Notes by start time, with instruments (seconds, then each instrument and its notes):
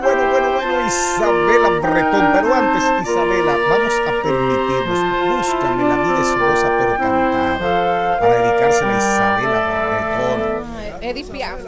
0.00 bassoon E4, clarinet G4, oboe C5, flute G5
0.60 clarinet F4, bassoon F4, flute A5
1.20 bassoon A#3, oboe D5, flute A#5
1.80 clarinet D#4, bassoon D#4, oboe A#4, flute G5
2.13 bassoon D4
2.42 bassoon C4, oboe C5, flute A5
3.03 bassoon A#3, clarinet F4, oboe D5, flute A#5
3.65 clarinet A#4
4.22 bassoon C4, clarinet G4, oboe C5
4.84 bassoon F3, clarinet F4, flute A5
5.17 bassoon F4
5.46 bassoon E4
5.76 bassoon D4, oboe D5
6.06 bassoon C4
6.39 bassoon A#3, flute G5
6.97 bassoon C4, clarinet E4, oboe C5
7.58 bassoon F3, clarinet A4, flute F5
8.18 bassoon A#3, clarinet A#4, oboe D5
8.81 bassoon G3, flute G5
9.39 bassoon A3, clarinet A4, flute E5